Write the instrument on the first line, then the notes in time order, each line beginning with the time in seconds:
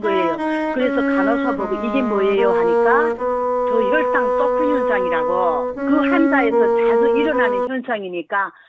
bassoon
0.03 E4
0.37 D#4
0.79 C#4
1.57 G#3
2.36 A#3
3.17 B3
5.75 C#4
6.50 A#3
7.31 B3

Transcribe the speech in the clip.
거예요. 그래서 간호사 보고 이게 뭐예요 하니까 저혈당 소크 현상이라고 그 환자에서 자주 일어나는 현상이니까